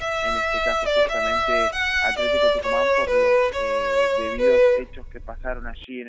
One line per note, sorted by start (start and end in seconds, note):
0.00 0.85 E5
0.85 1.07 D5
1.08 1.72 E5
1.72 2.16 F#5
2.16 2.60 D5
2.62 3.07 C#5
3.07 3.51 B4
3.53 4.38 C#5
4.38 4.82 B4